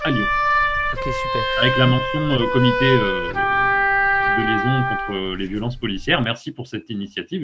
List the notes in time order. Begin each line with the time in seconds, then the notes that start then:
0.00 D5
0.96 C5
2.39 B4
3.34 G4